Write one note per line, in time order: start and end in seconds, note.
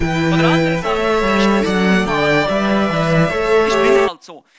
0.00 0.82 E3
0.00 0.81 E4
0.00 0.84 B4
0.00 0.82 G5
0.81 1.22 A3
0.81 2.45 A4
0.81 1.65 C#5
0.81 1.64 E5
1.22 1.63 G3
1.65 2.05 F#3
1.65 3.28 D5
1.65 2.06 F#5
2.05 2.46 D3
2.05 2.47 G5
2.48 2.90 G3
2.48 3.30 B4
2.48 4.08 E5
2.90 3.30 E3
3.28 4.08 A3
3.28 3.69 A4
3.28 4.08 C#5
3.69 4.08 G4